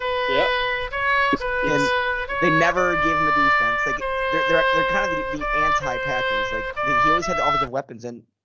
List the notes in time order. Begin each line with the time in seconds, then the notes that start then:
0.00 B4
0.91 C#5
1.40 B4
2.28 C#5
2.75 D5
4.00 C5
5.40 D5
5.81 C5
6.76 D5
7.21 E5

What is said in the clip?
yeah. It's, and they never gave him a defense. Like they're they're they're kind of the, the anti Packers. Like they, he always had the offensive weapons, and